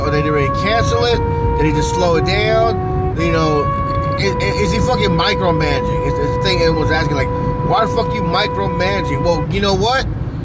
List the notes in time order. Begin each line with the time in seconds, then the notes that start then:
0.00 C#5
1.05 A#4
2.08 F#4
3.15 C#5
4.22 B4